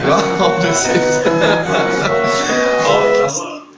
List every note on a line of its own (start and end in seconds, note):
0.00 0.39 F#3
0.00 0.41 C#4
0.00 0.42 A#4
0.00 1.23 F#5
0.39 0.80 A#3
0.39 0.62 F#4
0.39 0.84 C#5
0.64 0.83 E4
0.83 1.24 B3
0.83 1.23 D#4
0.83 1.65 B4
1.23 1.65 E3
1.23 1.44 E4
1.23 1.64 G#5
1.44 1.64 D#4
1.65 2.06 F#3
1.65 2.07 C#4
1.65 2.04 A#4
1.65 2.04 F#5
2.04 2.47 A#3
2.04 2.90 F#4
2.04 2.45 C#5
2.04 2.45 E5
2.46 2.86 B3
2.46 3.28 B4
2.46 2.88 D#5
2.86 3.27 G#3
2.86 3.30 B3
2.86 3.29 E5